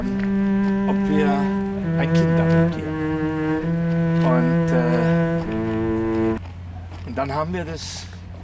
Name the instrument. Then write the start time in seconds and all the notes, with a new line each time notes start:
cello
0.00 G3
1.83 E3
2.71 D#3
3.62 E3
5.45 A2